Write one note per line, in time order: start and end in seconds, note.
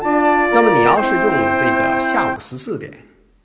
0.00 0.50 D4
0.00 0.94 F4
0.00 0.96 D5
0.00 0.47 A5
0.50 0.97 A#3
0.50 0.96 A#5
0.96 2.36 C4
0.96 2.36 E4
0.96 2.36 C5
0.96 2.36 G5